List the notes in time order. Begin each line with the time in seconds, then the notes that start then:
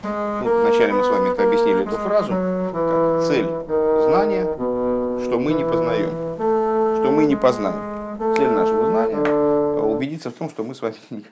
0.02 G#3
0.43 A#3
0.89 B3
1.37 A#3
1.84 G#3
2.29 F#3
2.71 E3
3.67 D#3
4.56 B2
5.47 E3
6.37 A3
7.28 G#3
8.18 A3
9.10 D3